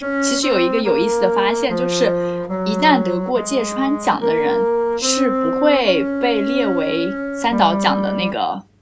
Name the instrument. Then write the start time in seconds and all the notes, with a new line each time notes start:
bassoon
0.00 C#4
0.42 C4
0.84 A#3
1.68 F3
2.48 F#3
3.33 G#3
4.20 A#3
5.00 C4
5.83 C#4
7.50 G3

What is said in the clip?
其实有一个有意思的发现就是。一旦得过芥川奖的人是不会被列为三岛奖的那个